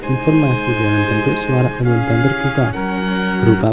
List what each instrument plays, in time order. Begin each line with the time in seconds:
0.00 cello G#3, viola D#4, oboe C5 G#5
1.81 cello C#4, viola C#4, oboe G#4 F5
2.72 cello F#3, oboe A#4 F#5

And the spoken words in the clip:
informasi dalam bentuk suara umum dan terbuka berupa